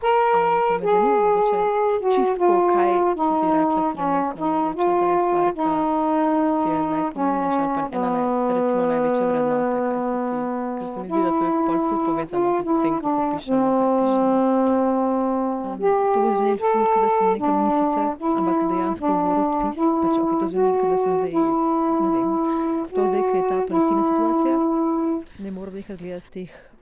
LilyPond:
\new Staff \with { instrumentName = "saxophone" } { \time 4/4 \tempo 4 = 76 ais'4 gis'4. fis'8 f'4 | dis'4 cis'8 dis'8 f'4 dis'4~ | dis'4 cis'4 b2~ | b2 e'4. f'8 |
e'8 d'8 c'2. | g'4 a'4 d'4 e'4 | d'4 e'4 fis'4 e'4~ | e'4 fis'4 e'2 | }